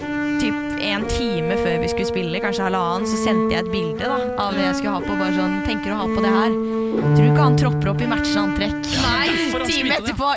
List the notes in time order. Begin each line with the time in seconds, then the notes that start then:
0.00 D4
1.02 A#3
3.00 A3
3.99 B3
4.49 C#4
5.01 D4
6.00 A3
7.00 D3
8.00 D4
8.98 E4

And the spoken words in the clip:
typ en time før vi skulle spille, kanskje halvannen, så sendte jeg et bilde da, av det jeg skulle ha på. Bare sånn, tenker å ha på det her. Tror du ikke han tropper opp i matchende antrekk? Nei, time etterpå.